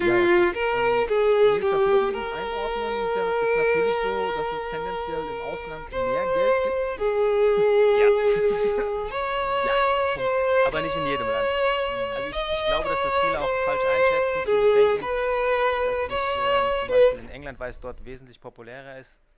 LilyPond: \new Staff \with { instrumentName = "violin" } { \time 4/4 \tempo 4 = 112 f'4 ais'4 gis'4 g'4 | ais'1~ | ais'2. c''4~ | c''4 gis'2.~ |
gis'4 cis''2 c''4 | cis''2. dis''4 | cis''4 c''2 gis'4 | b'2 cis''4. b'8 | }